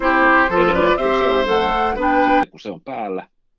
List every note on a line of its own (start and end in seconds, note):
0.00 0.48 C4
0.00 0.47 E4
0.00 0.50 G4
0.00 0.71 C5
0.49 0.96 F3
0.49 0.98 F4
0.49 0.74 A4
0.73 0.97 B4
0.73 0.96 D5
0.96 1.45 C4
0.96 1.44 G4
0.96 1.95 C5
0.96 1.45 E5
1.44 1.95 A3
1.44 1.93 A4
1.44 1.97 F#5
1.95 2.43 B3
1.95 2.43 D4
1.95 2.43 B4
2.02 2.43 G5